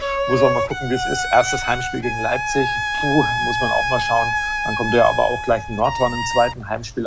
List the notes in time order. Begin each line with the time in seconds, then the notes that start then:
0.00 C#5
0.70 F#5
2.02 G#5
5.84 A#5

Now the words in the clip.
Muss man mal gucken, wie es ist. Erstes Heimspiel gegen Leipzig. Puh, muss man auch mal schauen. Dann kommt ja aber auch gleich Nordhorn im zweiten Heimspiel.